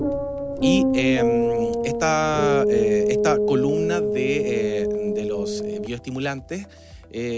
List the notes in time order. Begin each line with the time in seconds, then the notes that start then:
0.00 C#4
0.60 C4
1.15 A#3
2.36 G#3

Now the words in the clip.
Y eh, esta, eh, esta columna de, eh, de los eh, bioestimulantes,